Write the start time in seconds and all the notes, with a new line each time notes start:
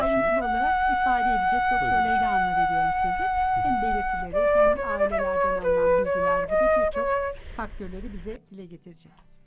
0.00 E5
0.40 F#5
4.32 D5
4.76 C#5
4.98 D5
5.11 E5
5.18 C#5
5.63 B4
6.04 C#5
6.48 D#5
6.93 C#5